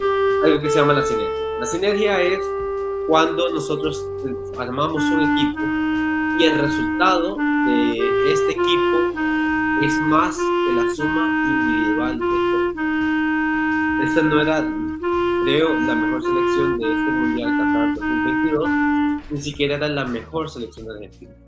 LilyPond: \new Staff \with { instrumentName = "clarinet" } { \time 4/4 \tempo 4 = 100 g'4 a'2 g'4~ | g'1~ | g'16 d'4 dis'2~ dis'8.~ | dis'16 d'4 g'4 f'4 dis'8.~ |
dis'4~ dis'16 f'4 dis'4.~ dis'16~ | dis'16 f'4 dis'2~ dis'8.~ | dis'4 f'4 dis'4 f'4 | dis'4 d'4 dis'4 d'4 | }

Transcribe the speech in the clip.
algo que se llama la sinergia. La sinergia es cuando nosotros armamos un equipo y el resultado de este equipo es más que la suma individual de todo. Esta no era, creo, la mejor selección de este Mundial Qatar 2022, ni siquiera era la mejor selección de Argentina.